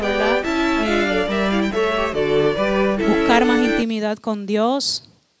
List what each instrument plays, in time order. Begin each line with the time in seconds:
0.00 cello B3, viola G4, violin D5 G5
0.43 cello C#4, viola E4, violin E5 A5
0.85 cello D4, viola F4, violin F5
1.06 viola A4, violin D5
1.27 cello G3, viola A#4, violin E5
1.50 viola E4, violin F5
1.61 violin G5
1.72 cello A3, viola A4, violin C#5 E5
1.96 viola G4
2.13 cello D3, viola F#4, violin A4 D5
2.55 cello G3, viola G4, violin B4
2.97 cello C#4, viola E4, violin A4 E5
3.42 viola D4, cello D4, violin F#5
3.63 viola E4, violin G5